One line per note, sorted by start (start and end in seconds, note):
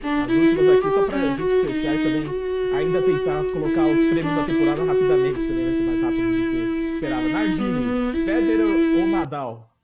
0.03 0.28 D4
0.28 0.55 E4
0.55 0.81 F#4
0.81 1.09 G4
1.11 1.37 C#4
1.37 1.65 F#4
1.67 2.24 D#4
2.25 3.63 F#4
3.63 4.20 E4
4.23 4.47 D4
4.47 4.75 E4
4.76 5.32 F#4
5.35 7.02 E4
7.02 7.58 D#4
7.58 8.13 B3
8.13 9.25 E4